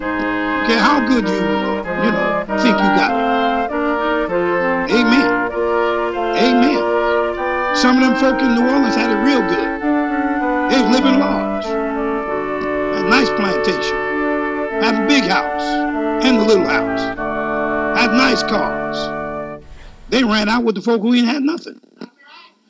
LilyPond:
<<
  \new Staff \with { instrumentName = "flute" } { \time 4/4 \tempo 4 = 98 c''2 ais'4 c''8 d''8 | dis''8 g''8 f''4 d''4 c''4 | ais'4 d''4 f''4 d''4 | g''1 |
fis''2 e''4. d''8~ | d''1 | e''4 fis''4 e''2 | d''1 | }
  \new Staff \with { instrumentName = "oboe" } { \time 4/4 gis'2 ais'4 gis'4 | ais'4 c''4 ais'4 a'4 | f'4 ais'4 c''4 ais'4 | d''4 c''8 ais'8 a'2~ |
a'4 b'2 a'4~ | a'1~ | a'2~ a'8 b'8 a'8 g'8 | fis'1 | }
  \new Staff \with { instrumentName = "clarinet" } { \time 4/4 dis'2. gis4 | dis'8 d'8 c'4 d'8 dis'8 f'8 c'8 | d'4 f'2.~ | f'8 d'8 dis'4 e'2 |
d'2. cis'4 | fis'1 | cis'4 d'2 cis'4 | a1 | }
  \new Staff \with { instrumentName = "bassoon" } { \time 4/4 gis,4 gis4 g4 f4 | g4 a4 ais4 f4 | ais,4 ais4 a4 ais4 | b4 c'4 cis'2 |
d'8 cis'8 b8 a8 g4 a4 | d2. d'4 | a4 d'4 a4 a,4 | d1 | }
>>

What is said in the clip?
Care how good you, uh, you know, think you got it. Amen. Amen. Some of them folk in New Orleans had it real good. They was living large. Had a nice plantation. Had a big house and the little house. Had nice cars. They ran out with the folk who ain't had nothing.